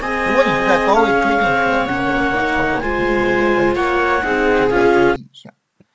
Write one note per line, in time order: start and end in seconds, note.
0.00 0.93 C4
0.00 1.87 G#4
0.00 0.93 D#5
0.00 0.94 G#5
0.93 1.40 C#4
0.93 2.81 C#5
0.93 1.86 F5
1.42 1.88 C4
1.86 2.82 A#3
1.86 2.34 C#4
1.86 2.79 F#5
2.34 2.81 D#4
2.80 3.75 G#3
2.80 4.22 F4
2.80 3.75 C5
2.80 3.73 G#5
3.75 4.22 A#3
3.75 4.22 C#5
3.75 4.69 F#5
4.22 4.70 C4
4.22 4.69 D#4
4.22 5.16 G#4
4.69 5.16 C#4
4.69 5.16 F4
4.69 5.16 F5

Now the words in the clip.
如果你是在高位追进去的，那么这个时候操作可能就有点问题啊，这个要注意一下。